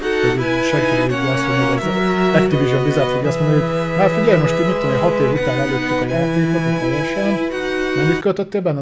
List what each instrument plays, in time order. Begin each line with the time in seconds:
0.00 cello D#4, viola F#4, violin A4 F#5
0.37 viola E4, cello E4, violin B4 G#5
0.73 viola D#4
1.09 cello A#3, viola C#4, violin C#5 F#5
1.77 cello F#3, viola F#4, violin A#4 E5
2.50 cello B3, violin B4 D#5
3.22 cello E3, viola G#4, violin E5
4.66 cello G#3
5.34 cello B3, viola D#4, violin F#5
6.08 cello E3, viola E4, violin G#5
6.80 cello E4
7.49 cello D#4, viola F#4, violin F#5